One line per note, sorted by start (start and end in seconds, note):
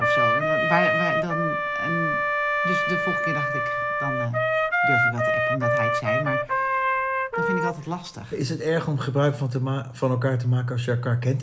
0.00 0.40 D5
0.40 1.26 D#5
1.29 4.31 D5
4.33 4.71 D#5
4.71 5.14 F5
5.17 5.60 D#5
5.60 6.04 D5
6.04 6.24 D#5
6.24 6.46 D5
6.49 7.32 C5
7.32 7.75 A#4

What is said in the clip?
of zo. En dat, waar, waar, dan, en, dus de volgende keer dacht ik, dan eh, durf ik wel te appen omdat hij het zei. Maar dan dan vind ik altijd lastig. Is het erg om gebruik van, te van elkaar te maken als je elkaar kent?